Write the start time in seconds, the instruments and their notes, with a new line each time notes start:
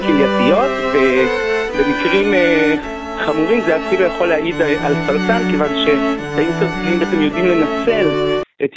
0.00 cello G3, viola G4, violin B4 D5
0.54 violin C5
0.60 cello C4, violin E5
1.12 cello B3, viola A4, violin F#5
1.41 cello A3
1.66 cello B3, viola D4, violin B4
1.73 violin G5
1.99 cello C#4
2.22 cello D4, violin A4 F#5
2.79 cello A3, viola C#4, violin E5
4.49 cello D3, viola D4, violin F#5
4.79 cello E3
5.07 cello F#3
5.63 cello A3, viola C#4, violin E5
6.17 cello D3, viola D4, violin F#5
6.45 cello E3
6.74 cello F#3
7.01 cello G3
7.32 cello A3, violin E5
7.58 viola C#4
7.84 cello D3, viola F#4, violin D5